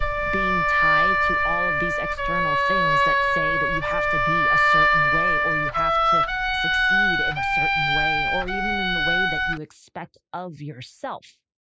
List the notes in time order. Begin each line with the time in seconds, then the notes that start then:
0.00 D5
2.17 C#5
3.81 D5
5.73 E5
6.27 F#5
7.34 G5
8.47 F#5